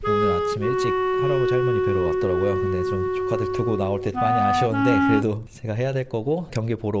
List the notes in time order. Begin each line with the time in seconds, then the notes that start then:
0.03 G#4
0.58 F#4
4.14 B3
4.69 C#4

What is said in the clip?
오늘 아침에 일찍 할아버지 할머니 뵈러 왔더라고요. 근데 좀 조카들 두고 나올 때 많이 아쉬웠는데 그래도 제가 해야 될 거고 경기 보러